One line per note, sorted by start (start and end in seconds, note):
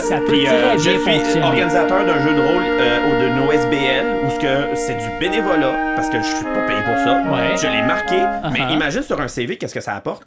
0.00 5.20 A#3
0.00 5.21 D4
0.00 6.40 A#4
0.00 1.12 A#4
1.12 5.22 F5
5.21 6.81 D#4
5.21 6.43 D#4
5.21 6.42 G5
6.42 6.82 C4
6.42 7.22 G#4
6.42 6.82 D#5
6.82 7.22 C#4
6.82 7.58 C#4
6.82 7.23 F5
7.22 7.62 F#3
7.22 7.63 A#4
7.22 8.03 D#5
7.58 8.02 G#3
7.58 7.98 C4
7.58 8.43 G#4
8.02 8.42 C#3
8.02 8.44 G#3
8.02 8.44 F5